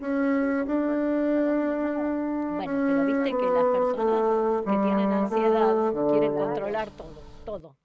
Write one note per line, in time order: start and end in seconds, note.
0.00 0.66 C#4
0.66 2.64 D4
2.64 3.28 C#4
3.28 3.94 B3
3.96 4.62 A3
4.65 5.29 G3
5.29 5.93 A3
5.93 6.58 D3